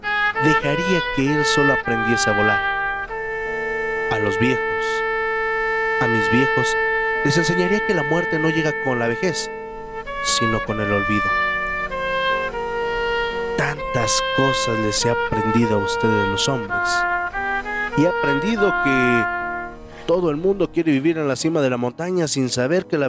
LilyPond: \new Staff \with { instrumentName = "oboe" } { \time 4/4 \tempo 4 = 97 gis'8 a'8 b'4 a'4 g'4~ | g'4 a'2.~ | a'1~ | a'1~ |
a'16 cis''4 d''2 c''8.~ | c''16 ais'2 c''4.~ c''16~ | c''16 ais'8 a'8 ais'4.~ ais'16 f'4 | g'8 gis'8 ais'4 f'2 | }